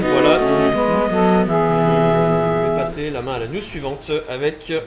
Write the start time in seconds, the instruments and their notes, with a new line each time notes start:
0.00 cello B3, viola D#4, saxophone F#4, clarinet D#5
0.35 cello A3, viola C#4
0.73 cello G#3, viola B3, saxophone B4
1.10 cello F#3, saxophone A4
1.46 cello E3, saxophone G#4, clarinet E5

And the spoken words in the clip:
Voilà, donc du coup, je vais passer la main à la news suivante avec